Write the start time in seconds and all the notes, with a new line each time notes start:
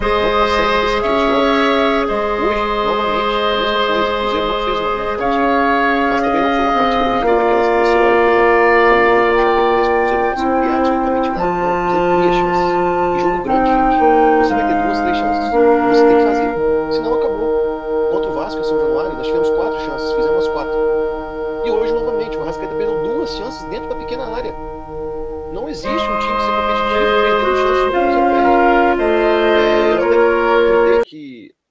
0.00 G#3 G#4 C5 D#5
1.01 C#4 C#5 E5
2.08 G#3 C5 D#5
5.18 C#4 C#5 F5
6.22 D#5
6.72 C4
7.21 A#3 F4 D5
9.32 G5
10.34 C4 E4 C5
11.36 F3 F4 A5
13.43 C4 D#4 G5
13.99 A#3
14.49 G#3 F5
15.50 A#3 D4 A#4
16.54 D#3 D#4 G5
25.82 G#3 C5 D#5
26.90 G#4
27.41 F#4
27.90 C#4 F4 F5
28.43 A#4
28.97 A3 C5 D#5
29.99 A#3 A#4 C#5